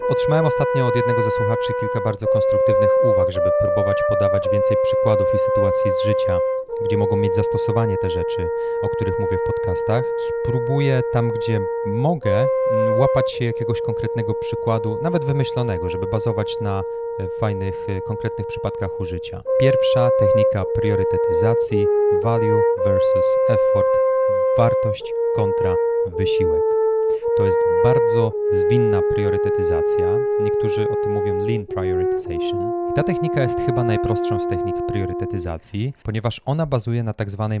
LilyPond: \new Staff \with { instrumentName = "horn" } { \time 4/4 \tempo 4 = 54 b'2 c''4 d''4 | c''2 ais'2~ | ais'2. c''4 | ais'1~ |
ais'4. c''4 ais'4 gis'8 | ais'8 c''2 ais'4 a'8~ | a'8 ais'4 gis'2~ gis'8~ | gis'8 fis'8 f'2. | }